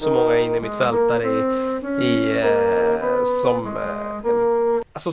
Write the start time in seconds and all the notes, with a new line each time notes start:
0.00 D#3
0.61 G#3
0.90 A#3
1.22 C4
1.81 C#4
2.41 A#3
2.99 B3
3.64 G#3
4.23 A#3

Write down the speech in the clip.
så många in i mitt fältare i, i eh, som eh, Alltså